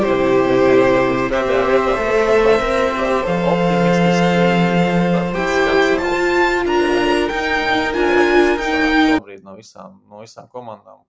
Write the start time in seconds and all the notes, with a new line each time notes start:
0.00 C3 E4 G4 C5
1.31 C4 G4 C5 E5
1.96 A3 A4
2.59 C4 A#4
2.96 G4
3.23 F3 A4 F5
5.33 E4 G4 G5
5.98 F4 A5
6.65 D4 A#4 A#5
7.28 D#4 G5
7.93 D4 F4 G#5
8.56 D#4 G5